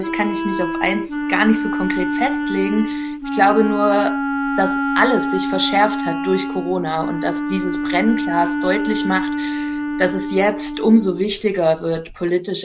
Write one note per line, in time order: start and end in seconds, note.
0.00 1.07 E4
1.08 3.19 D4
3.19 6.94 C#4
6.97 11.25 D4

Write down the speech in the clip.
ich, kann ich mich auf eins gar nicht so konkret festlegen. Ich glaube nur, dass alles sich verschärft hat durch Corona und dass dieses Brennglas deutlich macht, dass es jetzt umso wichtiger wird, politisch